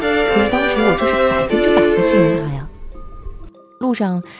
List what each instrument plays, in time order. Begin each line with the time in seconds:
0.00 cello D4, viola A4, violin D5 F5
0.28 cello C4
0.49 cello B3, viola G4, violin G5
0.76 violin F5
0.98 cello C4, violin C5 E5
1.47 cello D4, viola F4, violin A4 D5
1.95 cello A3, viola E4, violin C5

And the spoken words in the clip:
可是当时我就是百分之百的信任他呀。路上